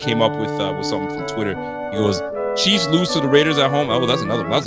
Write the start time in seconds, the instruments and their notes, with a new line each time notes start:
0.00 tuba D3, trombone D4, horn A4, trumpet F#5
0.78 tuba D4
1.17 tuba C#4, trombone E4
1.54 tuba B3, trombone D4, horn D5
1.92 tuba A3, trombone C#4
2.30 tuba G#3, trombone B3, trumpet E5
2.69 tuba A#3, trombone C#4, horn C#5
3.06 tuba B3, trombone D4, trumpet D5
3.48 trombone F#4, horn B4
3.86 tuba E3, trombone G4, trumpet C#5
4.24 trombone C#4, horn A#4, trumpet D5
4.43 horn G#4, trumpet E5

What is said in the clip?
came up with uh, with something from Twitter. He goes, Chiefs lose to the Raiders at home. Oh, that's another one. That was